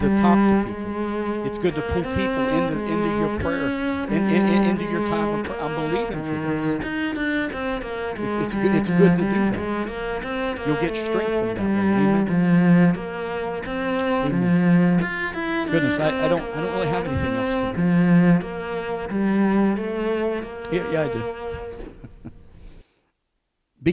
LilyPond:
\new Staff \with { instrumentName = "cello" } { \time 4/4 \tempo 4 = 88 g4 gis4. ais8 c'4 | gis4 cis'4 g4 gis4 | ais4 dis4 dis'8 d'8 c'8 ais8 | gis8 g8 f8 g8 gis8 ais8 c'8 ais8 |
a4 g4 f4 ais4 | c'4 f4 f'8 e'8 d'8 c'8 | ais4 c'4 f4 ais4 | g4 a4 ais2 | }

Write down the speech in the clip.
to talk to people. It's good to pull people into, into your prayer in, in, into your time of prayer. I'm believing for this. It's, it's, it's good to do that. You'll get strengthened that way. Amen. Amen. Goodness, I, I don't I don't really have anything else tonight. Yeah, yeah, I do. Be